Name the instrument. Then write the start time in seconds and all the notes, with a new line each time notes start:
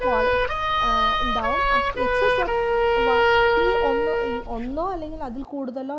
oboe
0.00 B4
0.48 D#5
1.42 C#5
1.96 B4
2.46 A#4